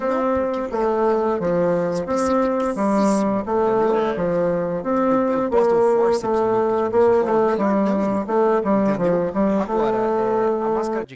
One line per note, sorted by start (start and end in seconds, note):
0.00 0.69 C4
0.71 1.39 A3
1.39 2.06 F3
2.06 2.75 C4
2.75 3.44 G3
3.45 4.14 A3
4.16 4.83 F3
4.83 5.50 C4
5.50 6.19 A#3
6.22 6.91 A3
6.91 7.24 A#3
7.24 7.57 A3
7.57 8.26 G3
8.27 8.61 A3
8.64 8.97 G3
8.97 9.32 F3
9.33 9.66 G3
9.66 11.04 A3